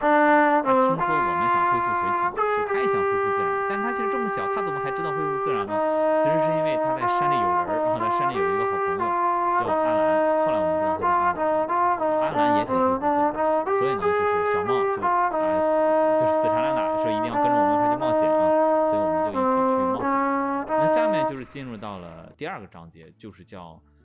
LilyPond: \new Staff \with { instrumentName = "trombone" } { \time 4/4 \tempo 4 = 90 d'4 c'8 f'2 gis'8 | g'1~ | g'8 dis'2 f'4 dis'8 | f'8 g'4 f'4 dis'4.~ |
dis'8 f'8 dis'8 f'8 dis'8 d'8 c'8 d'8 | dis'8 g'8 gis'4 g'8 f'8 dis'4~ | dis'2 d'4 dis'4~ | dis'4 c'4 cis'4 dis'4 | }